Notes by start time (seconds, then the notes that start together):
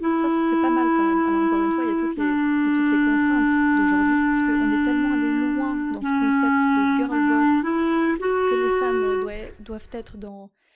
0.00 E4
2.16 D4
6.00 C#4
7.09 D4
7.63 E4
8.19 F#4